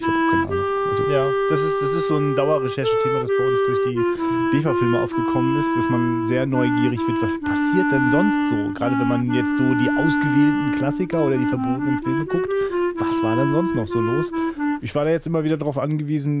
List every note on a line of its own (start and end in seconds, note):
0.00 0.47 E4
0.47 2.78 G4
2.79 3.25 A4
3.25 3.93 G4
3.93 4.16 F4
4.16 4.62 E4
4.63 5.08 F4
5.08 6.47 E4
6.50 6.93 D4
6.93 7.39 E4
7.40 8.76 D4
8.76 9.22 C#4
9.26 11.09 D4
11.09 11.32 E4
11.32 11.54 D4
11.54 11.77 C4
11.77 12.00 D4
12.01 12.24 E4
12.25 12.46 F#4
12.46 12.69 G4
12.69 12.92 F4
12.93 13.86 E4
13.87 14.28 F4
14.28 14.51 E4
14.55 14.78 D4